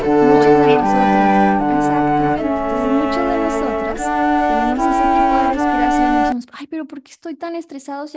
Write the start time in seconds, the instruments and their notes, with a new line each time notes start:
0.00 cello D3, saxophone D4, viola A4, flute F#5
0.81 cello G3, viola B4, flute G5
1.59 cello D3, viola A4, flute F#5
2.36 cello A3, saxophone C#4, flute E5
3.96 cello D4, saxophone D4, flute F#5
4.74 cello C#4, saxophone E4, flute G5
5.53 saxophone D4, cello D4, flute F#5